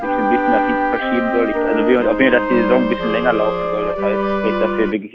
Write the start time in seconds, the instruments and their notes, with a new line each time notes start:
0.00 bassoon B3, clarinet D4, oboe G4, flute G5
0.99 bassoon C4, clarinet C4, flute D#5
1.51 bassoon A#3, clarinet D4
1.97 bassoon G#3, clarinet D#4, flute C5, oboe C5
2.49 bassoon G3
2.97 bassoon F3, clarinet G#4, flute D5
3.94 bassoon G3, clarinet G4, oboe B4
4.44 clarinet F4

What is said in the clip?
sich ein bisschen nach hinten verschieben soll. Ich, also wir auf jeden Fall, dass die Saison ein bisschen länger laufen soll. Das heißt, dass wir wirklich